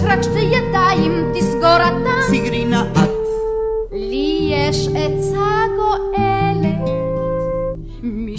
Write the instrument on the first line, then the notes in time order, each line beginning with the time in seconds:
horn
0.00 A#4
2.91 A4
3.90 G4
6.79 C5